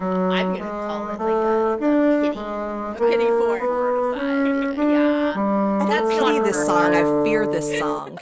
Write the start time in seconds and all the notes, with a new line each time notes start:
0.00 F#3
0.58 G#3
1.18 A3
1.80 D4
2.34 G#3
2.98 A#3
3.58 B3
4.14 C#4
4.76 D4
5.34 G3
5.94 A3
6.52 D3